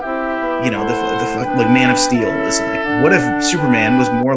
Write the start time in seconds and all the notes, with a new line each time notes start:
0.00 C4 E4 G4 E5
0.39 B3
0.73 A3 C5 F#5
1.40 B3 D4 B4 G5
2.13 C#4 E4 A4 E5
2.82 D4 F#5
3.54 B3 B4 G5